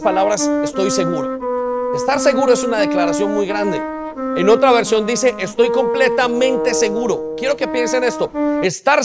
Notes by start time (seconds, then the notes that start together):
0.00 D#4
0.37 D4
0.72 C4
1.39 B3
2.11 C4
2.76 D4
3.47 D#4
4.14 C4
4.83 G#3
5.56 A#3
6.21 D#3
7.59 D#4
8.33 D4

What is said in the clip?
palabras, estoy seguro. Estar seguro es una declaración muy grande. En otra versión dice, estoy completamente seguro. Quiero que piensen esto. Estar